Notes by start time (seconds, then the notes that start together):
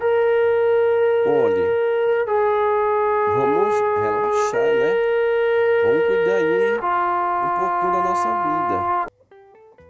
0.00 A#4
2.26 G#4
4.53 A#4
6.81 F4